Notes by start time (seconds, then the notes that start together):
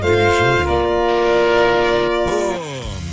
0.00 A3 F4 C5 F5
0.65 A#3 A#4 D5